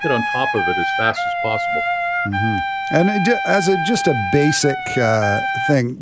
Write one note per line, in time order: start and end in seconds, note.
0.00 0.55 G#5
0.55 1.13 G5
1.15 2.31 F5
2.32 4.61 G5
4.61 5.19 F#5
5.21 5.74 G5